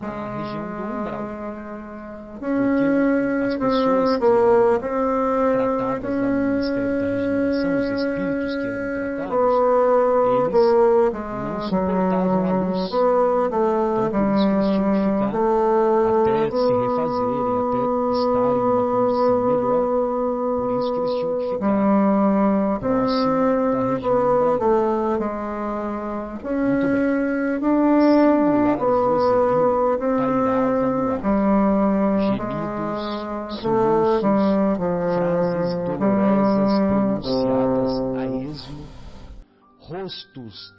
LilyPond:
\new Staff \with { instrumentName = "bassoon" } { \time 4/4 \tempo 4 = 50 gis2 cis'4 c'8 ais8 | c'4 cis'2~ cis'8. b16~ | b8. ais8 gis8 fis4 b8 a8 g16~ | g8. a4 b2~ b16~ |
b2 g4 c'4 | b8 a8 gis4 cis'4 d'4 | b4 c'4 g4 gis4 | a8 g8 f4 g4 c4 | }